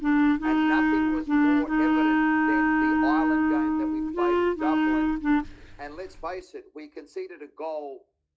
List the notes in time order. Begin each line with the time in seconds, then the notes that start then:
0.00 D4
0.38 D#4
1.26 D4
1.65 D#4
4.14 F4
4.55 D#4
5.21 D4